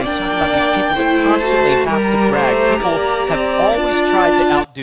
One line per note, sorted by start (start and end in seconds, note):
0.00 0.96 A#3
0.00 0.95 D4
0.00 0.92 D5
0.00 1.39 G5
0.94 1.87 A3
0.94 1.41 E4
0.94 1.86 C5
1.39 1.88 F#4
1.39 1.85 A5
1.87 2.33 G3
1.87 3.74 G4
1.87 2.32 A#4
1.87 3.72 A#5
2.32 2.80 A3
2.32 2.78 C5
2.81 3.27 A#3
2.81 4.64 D5
3.27 3.73 C4
3.72 4.64 D4
3.72 4.64 F4
3.72 4.64 A5